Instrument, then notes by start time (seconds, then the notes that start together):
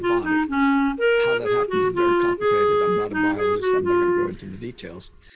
clarinet
0.00 F4
0.21 D#4
0.47 C#4
0.97 A#4
1.42 G#4
1.67 F#4
1.93 F4
2.37 G#4
3.11 D#4
3.35 G#4
3.59 F#4
3.82 F4